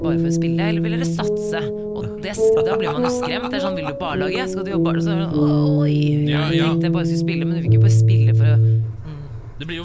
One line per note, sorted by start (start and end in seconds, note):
0.00 1.18 E3
1.18 2.35 G#3
2.36 2.95 A3
2.95 3.52 B3
3.52 4.11 C#4
4.12 4.71 F#3
4.71 5.29 E3
5.30 6.47 D3
6.47 7.64 E3
7.66 8.83 A2